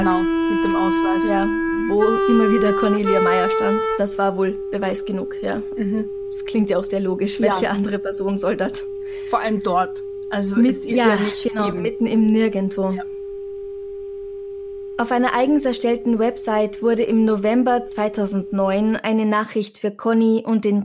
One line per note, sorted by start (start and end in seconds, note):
0.00 1.98 E4
1.98 2.98 G4
3.03 4.00 A4
4.00 18.99 G4